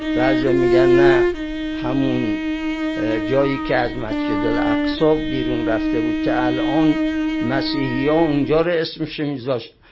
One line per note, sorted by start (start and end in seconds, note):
0.00 0.45 D#4
0.45 1.33 F4
1.33 4.06 D#4
4.09 4.97 D4
4.97 8.60 D#4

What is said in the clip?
بعضی میگن نه. همون جایی که از مسجد الاقصا بیرون رفته بود که الان مسیحی ها اونجا رو اسمش میذاشت